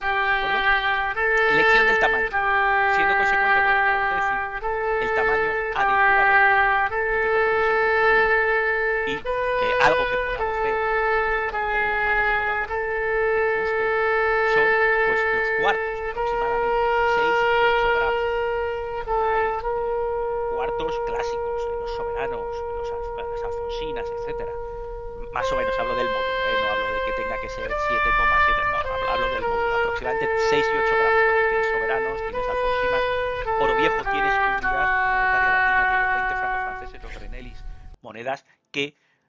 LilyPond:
\new Staff \with { instrumentName = "oboe" } { \time 4/4 \tempo 4 = 52 g'4 a'4 g'2 | a'4 g'4 a'2 | b'4 a'4 gis'4 a'4~ | a'2 ais'2~ |
ais'8 a'8 ais'2.~ | ais'2 c''2 | d''4 c''8 ais'8 a'2 | b'4 a'8 g'8 fis'2 | }